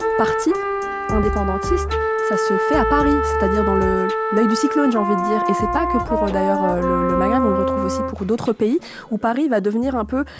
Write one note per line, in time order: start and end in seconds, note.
0.00 0.46 A4
0.50 1.88 G4
1.89 4.95 A4
4.95 6.07 F4
6.07 6.30 D#4
6.31 6.76 D4
6.77 8.15 C4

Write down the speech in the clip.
partis indépendantistes, ça se fait à Paris, c'est-à-dire dans l'œil du cyclone, j'ai envie de dire. Et c'est pas que pour d'ailleurs le, le, Maghreb, on le retrouve aussi pour d'autres pays, où Paris va devenir un peu